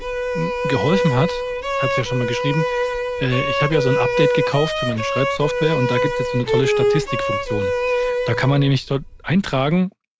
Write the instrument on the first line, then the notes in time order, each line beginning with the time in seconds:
violin
0.00 B4
1.62 C#5
2.04 B4
3.30 C#5
3.70 B4
4.52 D#5
4.97 C#5
5.40 B4
6.46 A4
6.62 G#4
7.06 C#5
7.46 B4